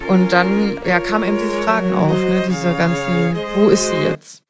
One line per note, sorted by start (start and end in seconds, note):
0.00 1.25 A#3
0.00 0.82 C#4
0.00 0.81 F4
0.00 0.82 A#4
0.84 1.67 F4
0.84 2.09 A#4
0.84 2.08 C#5
1.27 1.66 G#3
1.66 2.47 F#3
1.66 2.49 F#4
2.08 2.49 C5
2.08 2.49 D#5
2.47 3.30 C#3
2.47 3.74 G#4
2.47 3.33 C#5
2.47 3.34 F5
3.33 4.15 G#3
3.33 4.15 C5
3.33 4.15 D#5
3.74 4.15 F#4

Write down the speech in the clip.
Und dann ja, kamen eben diese Fragen auf, ne, diese ganzen, wo ist sie jetzt?